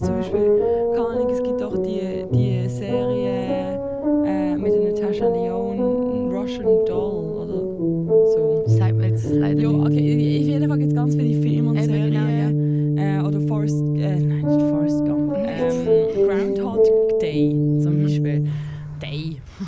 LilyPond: \new Staff \with { instrumentName = "tuba" } { \time 4/4 \tempo 4 = 104 fis8 gis8 ais4 b4 fis4 | b,4 b4 cis'4 d'4 | gis4 ais4 b4. a8 | gis4 fis8 e8 a4 a,4 |
d1~ | d1~ | d4 d'4. cis'8 b8 a8 | g4 a4 d2 | }